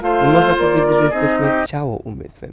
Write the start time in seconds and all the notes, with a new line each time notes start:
0.00 A3 F4 C5 F5
0.57 A#3 D5
0.87 A#4
1.10 C4 D#4 G#4 D#5
1.41 G4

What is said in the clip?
my można powiedzieć, że jesteśmy ciało umysłem.